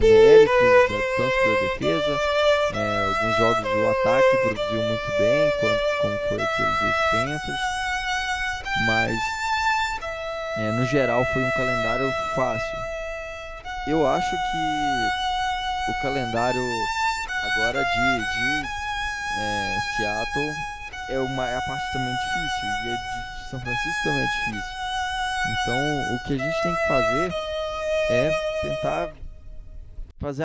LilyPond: \new Staff \with { instrumentName = "violin" } { \time 4/4 \tempo 4 = 66 a'8 b'8 c''4 d''4 e''4 | c''4 d''2 e''4 | fis''4. g''8 a''4 e''4~ | e''2. fis''4~ |
fis''2 a''4 fis''8 f''8 | fis''8 gis''2~ gis''8 fis''4~ | fis''2 gis''4 fis''4~ | fis''4 e''4 dis''2 | }